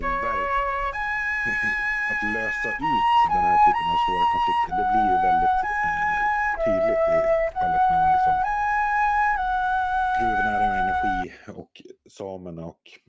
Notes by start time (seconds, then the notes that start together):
0.01 C#5
0.92 G#5
2.80 A#5
3.28 G#5
3.73 A#5
4.69 F#5
5.62 G#5
6.56 E5
7.53 F#5
8.43 G#5
9.36 F#5